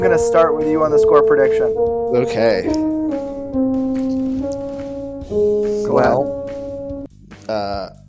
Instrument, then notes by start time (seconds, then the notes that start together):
tuba
0.00 A#3
0.88 A3
1.74 A#3
2.66 D#4
3.08 C#4
3.53 C4
4.40 C#4
5.29 G#3
6.16 C#4